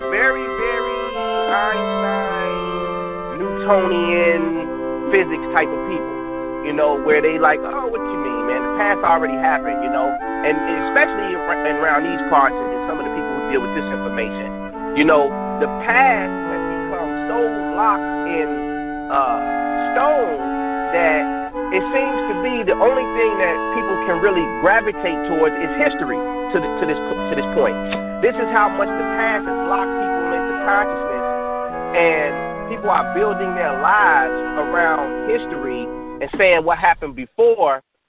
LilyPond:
<<
  \new Staff \with { instrumentName = "flute" } { \time 4/4 \tempo 4 = 53 e''4 f''8 e''8 d''2 | c''2. d''4 | e''8 f''8 g''4 fis''2 | e''2. fis''4~ |
fis''4 f''4 fis''4 gis''4 | a''2 fis''2 | e''2 fis''4 d''4 | cis''2 b'2 | }
  \new Staff \with { instrumentName = "oboe" } { \time 4/4 c''2. b'4 | g'1~ | g'4 a'2 b'4~ | b'4 a'2.~ |
a'4 gis'4 a'4 b'4 | cis''2 a'4 b'4~ | b'4 a'8 g'8 fis'2 | gis'4 fis'2. | }
  \new Staff \with { instrumentName = "clarinet" } { \time 4/4 g'4 a'2 g'8 f'8 | e'2. d'4 | c'8 d'8 e'4 d'2~ | d'4 cis'8 b8 cis'4 d'4~ |
d'4 b4 cis'4 d'4 | e'2 d'2~ | d'4 cis'2~ cis'8 b8~ | b8 ais16 gis16 ais4 dis'2 | }
  \new Staff \with { instrumentName = "bassoon" } { \time 4/4 c'8 b8 a8 g8 f4 g4 | c2 c'4 b4 | c'4 cis'4 d'8 cis'8 b8 a8 | g4 a8 g8 fis8 e8 d4~ |
d4 d'4 cis'4 b4 | a2 d'8 cis'8 b8 a8 | g4 a4 ais4 b4 | e4 fis4 b,2 | }
>>